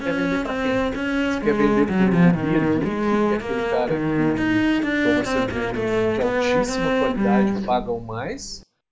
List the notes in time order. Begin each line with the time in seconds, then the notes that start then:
0.00 C#4
0.46 C4
0.95 C#4
1.41 G#3
1.88 F#3
2.12 F3
2.33 D#3
2.84 G#3
3.40 A#3
3.90 D#3
4.37 D#4
4.82 D4
5.24 C4
5.51 A#3
5.74 A3
6.22 B3
6.68 C4
7.15 G3